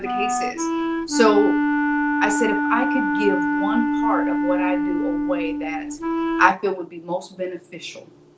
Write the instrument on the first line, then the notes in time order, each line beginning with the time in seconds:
clarinet
0.00 B3
0.53 E4
1.07 D4
5.98 E4